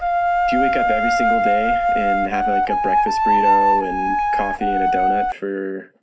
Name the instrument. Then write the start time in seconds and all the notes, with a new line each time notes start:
flute
0.00 F5
2.28 F#5
2.67 G#5
3.05 A5
3.80 G#5
4.58 F#5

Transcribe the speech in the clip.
if you wake up every single day and have like a breakfast burrito and coffee and a donut for